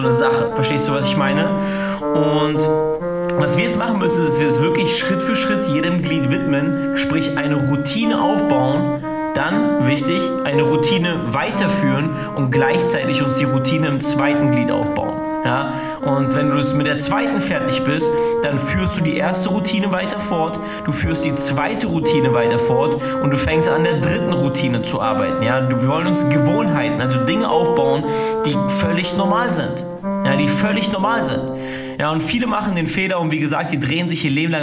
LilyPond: \new Staff \with { instrumentName = "bassoon" } { \time 4/4 \tempo 4 = 60 ais8 a8 g4 d8 dis8 f4 | ais4 c'4 cis'2 | d'4 dis'8 d'8 c'8 ais8 gis8 g8 | gis8 ais8 c'4 d'4 dis'4 |
c'4 cis'8 c'8 ais8 gis8 fis4 | gis4 cis4 ais4 c'8 ais8 | f4 c'4 d'4 c'8 ais8 | a8 g8 f4 g4 c4 | }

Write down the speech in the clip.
eine Sache. Verstehst du, was ich meine? Und was wir jetzt machen müssen, ist, dass wir es wirklich Schritt für Schritt jedem Glied widmen, sprich eine Routine aufbauen, dann, wichtig, eine Routine weiterführen und gleichzeitig uns die Routine im zweiten Glied aufbauen. Ja? Und wenn du mit der zweiten fertig bist, dann führst du die erste Routine weiter fort, du führst die zweite Routine weiter fort und du fängst an der dritten Routine zu arbeiten. Ja? wir wollen uns Gewohnheiten, also Dinge aufbauen, die völlig normal sind. Ja, die völlig normal sind. Ja, und viele machen den Fehler und wie gesagt, die drehen sich ihr Leben lang